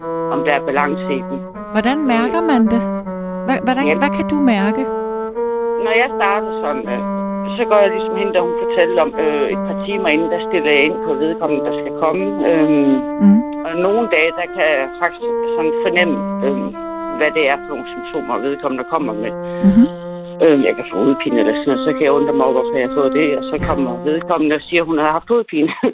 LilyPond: \new Staff \with { instrumentName = "bassoon" } { \time 4/4 \tempo 4 = 79 e4 fis4 gis4 a8 g8 | fis4 g4 a4 ais4 | a4 g4 a4 ais4 | a8 g8 a2 d4 |
d'2 e'4 f'4 | ais4 g4 e'4 f'4~ | f'4 f2 f'8 e'8 | d'8 c'8 ais4 c'4 f4 | }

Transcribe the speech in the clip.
om der er balance i dem. Hvordan mærker man det? Hvordan, Ja. hvad kan du mærke? Når jeg starter sådan, øh, så går jeg ligesom hen, da hun fortalte om øh, et par timer inden, der stiller jeg ind på vedkommende, der skal komme. Øhm, Mm. Og nogle dage, der kan jeg faktisk sådan fornemme, øhm, hvad det er for nogle symptomer, vedkommende kommer med. Mm-hmm. Øhm, jeg kan få hovedpine eller sådan noget, så kan jeg undre mig over, hvorfor jeg har fået det. Og så kommer vedkommende og siger, at hun har haft hovedpine.